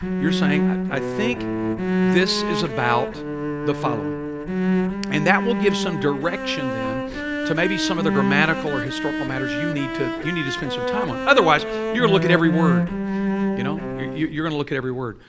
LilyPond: \new Staff \with { instrumentName = "cello" } { \time 4/4 \tempo 4 = 135 fis2 b,4 a,4 | fis4 gis4 a4 d4~ | d2 fis4 g4~ | g2 c'2 |
d'4 dis'4 g4 c'8 d'8 | dis'4 d'4 e'4 f'4 | b4 c'4 a4 e4 | f4 g2 c4 | }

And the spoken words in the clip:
You're saying, I, I think this is about the following. And that will give some direction then to maybe some of the grammatical or historical matters you need to, you need to spend some time on. Otherwise, you're going to look at every word. You know, you're going to look at every word.